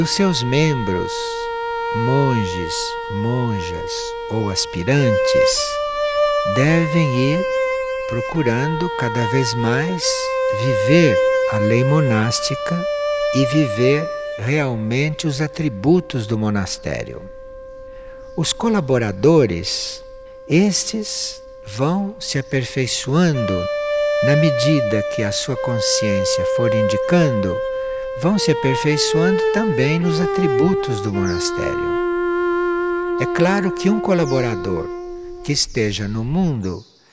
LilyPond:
\new Staff \with { instrumentName = "violin" } { \time 4/4 \tempo 4 = 54 ais'1~ | ais'8 c''8 d''4 c''4. ais'8~ | ais'4 c''2 d''4~ | d''4 c''2.~ |
c''1~ | c''4 d''2 c''4~ | c''4. ais'8 a'4 g'4 | f'1 | }